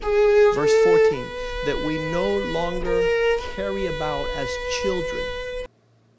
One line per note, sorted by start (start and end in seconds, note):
0.02 0.57 G#4
0.57 1.13 A4
1.13 2.83 B4
2.86 3.39 A#4
3.39 5.66 B4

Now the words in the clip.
Verse 14, that we no longer carry about as children,